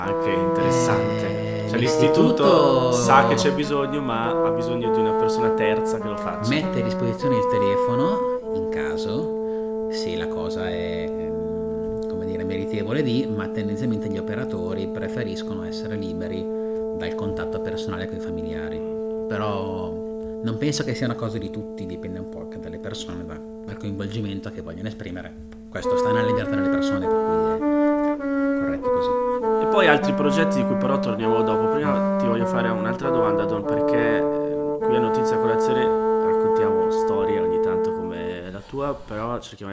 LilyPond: \new Staff \with { instrumentName = "bassoon" } { \time 4/4 \tempo 4 = 50 e4. dis8 e8 fis8 gis8 e8 | a4 gis8 fis8 b4 a4~ | a1~ | a1~ |
a1~ | a4. b8 cis'8 a8 d'8 cis'8 | b8 a8 g4 a8 g8 fis8 e8 | d4 a2. | }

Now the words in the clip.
anche è interessante. Eh, cioè, l'istituto- l'istituto sa che c'è bisogno, ma ha bisogno di una persona terza che lo faccia. mette a disposizione il telefono in caso se la cosa è ehm, come dire, meritevole di, ma tendenzialmente gli operatori preferiscono essere liberi dal contatto personale con i familiari. Però non penso che sia una cosa di tutti, dipende un po' anche dalle persone, da, dal coinvolgimento che vogliono esprimere. Questo sta nella libertà delle persone, per cui è corretto così. E poi altri progetti di cui però torniamo dopo. Prima ti voglio fare un'altra domanda, Don, perché eh, qui a Notizia Colazione raccontiamo storie ogni tanto come la tua, però cerchiamo